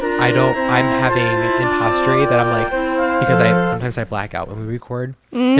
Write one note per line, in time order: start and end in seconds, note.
0.00 0.53 D4
0.00 0.54 F4
0.00 0.54 A#4
0.00 1.09 A#5
0.53 1.08 C4
0.53 1.07 E4
0.53 1.61 C5
1.08 2.70 F4
1.08 1.37 F4
1.08 2.17 A5
1.37 1.61 E4
1.61 1.88 D4
1.61 2.69 D5
1.88 2.15 C4
2.18 2.71 A#3
2.18 2.96 G5
2.70 3.25 C4
2.70 3.25 E4
2.70 3.78 C5
2.96 3.77 F5
3.25 3.80 F3
3.25 3.80 A4